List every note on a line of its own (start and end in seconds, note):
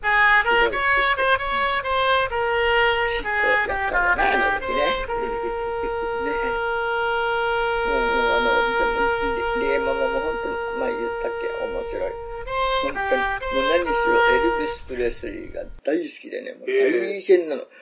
0.02 0.44 G#4
0.44 0.67 A#4
0.72 1.16 C#5
1.16 1.38 C5
1.38 1.83 C#5
1.83 2.29 C5
2.30 3.22 A#4
3.23 3.68 G#4
3.68 3.91 G4
3.93 4.16 F4
4.17 4.60 G4
4.60 5.07 C5
5.08 12.46 A#4
12.46 12.92 C5
12.94 13.40 G4
13.40 13.85 C5
13.85 14.77 A#4